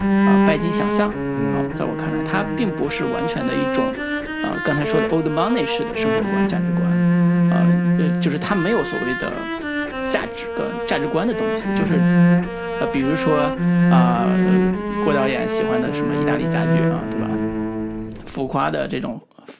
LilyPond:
\new Staff \with { instrumentName = "cello" } { \time 4/4 \tempo 4 = 106 g4 gis4 cis4 dis4~ | dis4 ais4 c'4 d'8 dis'8 | f'8 a8 ais4. a8 g8 f8~ | f2. f'4~ |
f'8 e'8 d'8 c'8 ais2 | a8 g8 f4 ais4 c'4 | f4 fis4 gis4 a4 | d4 e4 a,2 | }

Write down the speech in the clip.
呃拜金想象嗯啊、在我看来，它并不是完全的一种 呃刚才说的 old money 式的生活嗯观、价值观，呃呃，就是它没有所谓的价值观价值观的东西，就是、嗯呃比如说啊呃郭导演喜欢的什么意大利家具啊，对吧？嗯浮夸的这种